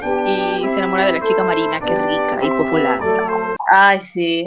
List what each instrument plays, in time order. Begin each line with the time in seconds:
0.00 tuba B3, trombone D4, saxophone G4, trumpet G5
0.62 tuba C4, trombone E4, trumpet E5
1.20 tuba A3, saxophone A4, trumpet C5
1.79 tuba B3, trombone D4, saxophone G4, trumpet D5
2.39 tuba C4, trombone C4, trumpet E5
2.68 trombone B3
2.99 tuba F#3, trombone A3, saxophone A4, trumpet D5
3.28 trumpet C5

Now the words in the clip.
Y se enamora de la chica Marina, que es rica y popular. Ay, sí.